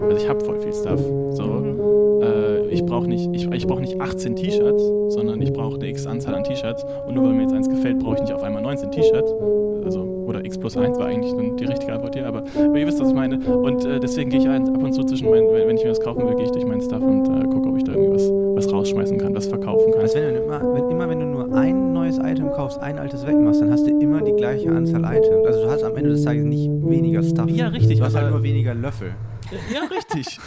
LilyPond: \new Staff \with { instrumentName = "tuba" } { \time 4/4 \tempo 4 = 67 gis4 cis4 gis4 f4 | fis4 gis4 cis4 cis'4 | c'4 cis'4 a8 gis8 fis4 | b4 cis'4 d'8 c'8 b4 |
c'4 a4 b4 c'4 | g2 a4 b4 | c'4 cis'4 d'4 gis8 e8 | a4 d4 e4 a,4 | }